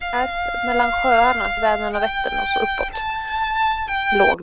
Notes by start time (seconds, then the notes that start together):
0.00 F5
1.92 G5
2.93 A5
3.88 G5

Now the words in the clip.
där. Mellan sjöarna, Vänern och Vättern och så uppåt låg